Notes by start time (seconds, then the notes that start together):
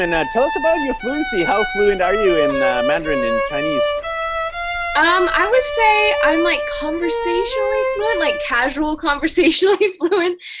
0.00 A5
0.99 F#5
2.01 E5
2.25 D5
2.50 C#5
2.72 D5
3.04 C#5
3.50 D5
4.03 E5
4.52 F5
5.04 E5
5.51 D5
7.00 A#4
7.50 C5
8.00 D5